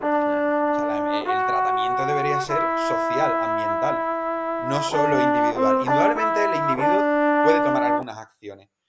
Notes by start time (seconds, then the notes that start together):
0.01 D4
1.25 F#4
2.48 E4
4.92 D4
5.55 C4
5.87 D4
6.15 E4
6.78 D4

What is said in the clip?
Claro. O sea, eh, el tratamiento debería ser social, ambiental, no solo individual. Indudablemente el individuo puede tomar algunas acciones,